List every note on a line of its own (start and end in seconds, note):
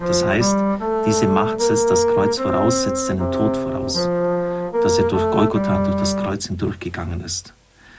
0.00 0.37 F3
0.38 0.78 G3
0.79 1.58 A3
1.58 2.36 A#3
2.36 3.15 C4
3.17 3.93 C3
3.93 4.72 F3
4.72 5.11 A#3
5.11 5.50 A3
5.53 6.32 G3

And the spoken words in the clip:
Das heißt, diese Macht setzt das Kreuz voraus, setzt seinen Tod voraus. Dass er durch Golgotha, durch das Kreuz hindurchgegangen ist.